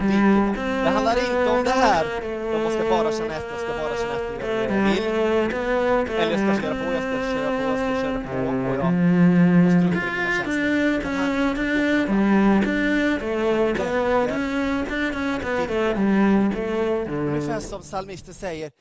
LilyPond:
\new Staff \with { instrumentName = "cello" } { \time 4/4 \tempo 4 = 109 g4 c'4 b4 c'8 ais8 | a2 ais2 | a8 g8 a4 b4 a8 g8 | c'2. c4 |
f2 f'4 d'4 | cis'4 d'4 g4 d'4 | a4 b4 cis'4 d'8 cis'8 | b8 a8 g4 a4 d4 | }